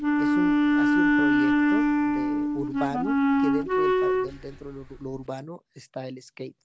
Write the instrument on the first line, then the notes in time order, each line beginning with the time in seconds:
clarinet
0.00 D4
2.71 C#4
2.90 B3
3.02 C#4
3.66 F#4